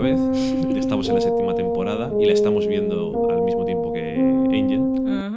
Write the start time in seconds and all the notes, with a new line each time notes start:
0.00 C4
1.07 A#3
2.09 G#3
3.13 A#3
4.15 C4